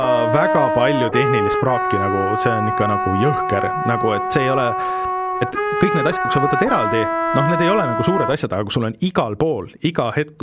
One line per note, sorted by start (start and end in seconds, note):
0.02 1.12 D#4
1.12 1.66 G#4
1.66 5.55 F#4
5.55 6.10 G#4
6.11 6.66 F#4
6.67 8.34 E4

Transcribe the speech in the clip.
väga palju tehnilist praaki nagu, see on ikka nagu jõhker, nagu et see ei ole, et kõik need asjad, kui sa võtad eraldi, noh, need ei ole nagu suured asjad, aga kui sul on igal pool, iga hetk,